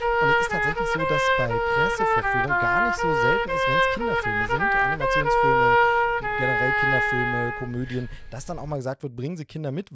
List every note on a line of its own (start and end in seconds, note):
0.00 0.49 A#4
0.49 0.74 G#4
0.75 0.98 A#4
0.98 1.48 C5
1.49 1.97 A#4
1.97 2.22 A4
2.22 2.47 G4
2.48 2.97 F4
2.97 3.47 A#4
3.47 3.97 C5
3.99 4.22 A#4
4.22 4.47 G#4
4.48 4.58 A#4
4.58 4.96 G4
4.99 5.24 C5
5.24 6.22 A#4
6.22 7.72 G#4